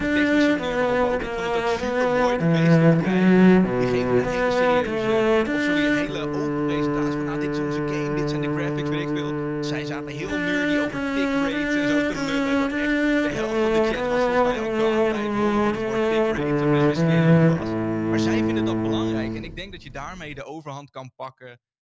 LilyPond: \new Staff \with { instrumentName = "cello" } { \time 4/4 \tempo 4 = 99 d'4 b4 ais4 b4 | e4 fis4 b,4 b4 | a4 d'4 d2~ | d1~ |
d4 d'4 cis'4 d'4 | cis'4 d'4 a4 b4 | a4 gis4 a4 d4 | e4 a,2. | }